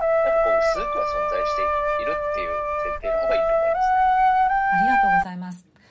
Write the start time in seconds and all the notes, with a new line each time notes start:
0.00 E5
0.74 D5
3.02 E5
3.74 F#5
4.48 G5